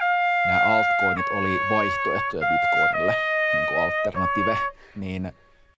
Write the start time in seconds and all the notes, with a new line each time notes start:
0.00 F5
1.16 C#5
2.40 F5
2.93 D#5
4.14 C#5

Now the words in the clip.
nämä altcoinit oli vaihtoehtoja bitcoinille, niin kuin alternative, niin